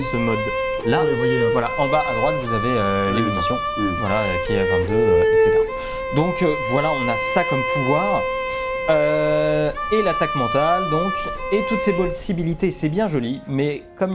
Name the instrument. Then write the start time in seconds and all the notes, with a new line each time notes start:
viola
0.00 C5
0.83 A#4
1.64 C5
2.45 D5
4.06 C5
4.46 A#4
4.88 A4
5.68 C5
9.74 D5
11.37 C5